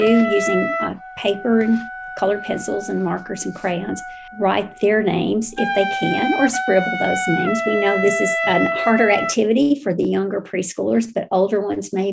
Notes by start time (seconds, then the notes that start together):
0.00 E5
0.90 F#5
5.56 G5
6.52 F#5
7.46 E5